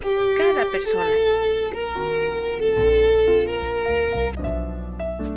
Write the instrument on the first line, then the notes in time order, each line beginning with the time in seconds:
violin
0.02 G4
0.85 A4
1.73 A#4
2.59 A4
3.46 A#4